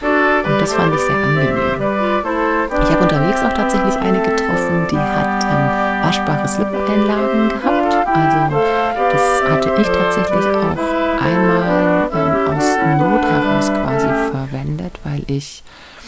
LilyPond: <<
  \new Staff \with { instrumentName = "flute" } { \time 4/4 \tempo 4 = 134 d''2. e''4 | d''4 c''4 d''4 e''4~ | e''2 d''2~ | d''1 |
e''4 f''4 g''4 f''4~ | f''4 e''4 d''2 | e''4 c''4 d''4 e''4 | fis''2 e''2 | }
  \new Staff \with { instrumentName = "oboe" } { \time 4/4 a'4 b'8 c''8 d''4. c''8 | b'4 a'4 g'2~ | g'4 a'2 g'4~ | g'2. b'4 |
c''4 b'8 a'8 g'4 c''4 | d''4. c''4. b'8 a'8 | b'4 a'4 g'8 fis'8 e'4 | a'4 b'2 a'8 g'8 | }
  \new Staff \with { instrumentName = "clarinet" } { \time 4/4 fis'4 g'2.~ | g'8 f'8 e'4 d'4 c'4~ | c'2. b4~ | b2. g'4~ |
g'4 f'4 e'4 a'4 | g'2 a'4 g'4 | e'2 d'4 a'8 g'8 | fis'8 e'8 d'2 cis'4 | }
  \new Staff \with { instrumentName = "bassoon" } { \time 4/4 d'4 g8 a8 b8 g8 c'4 | g4 a4 b4 c'4 | b4 a4 f4 g4~ | g1 |
c'4 d'4 e'4 a4 | b4 c'4 f4 g4 | gis4 a4 b4 cis'4 | d'8 cis'8 b8 a8 g4 a4 | }
>>